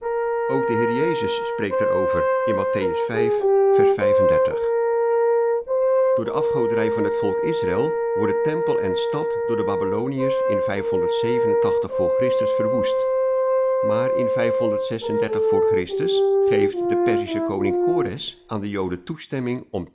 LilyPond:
\new Staff \with { instrumentName = "horn" } { \time 4/4 \tempo 4 = 106 ais'2. c''4~ | c''4 ais'8 gis'8 g'4 c''4 | ais'2 c''4 ais'4~ | ais'1~ |
ais'2 c''4 ais'4~ | ais'4 c''2.~ | c''2~ c''8 ais'8 a'4 | g'4. f'4 e'8 f'4 | }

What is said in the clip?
Ook de Heer Jezus spreekt erover in Matthäus 5, vers 35. Door de afgoderij van het volk Israël worden tempel en stad door de Babyloniërs in 587 voor Christus verwoest. Maar in 536 voor Christus geeft de Perzische koning Kores aan de Joden toestemming om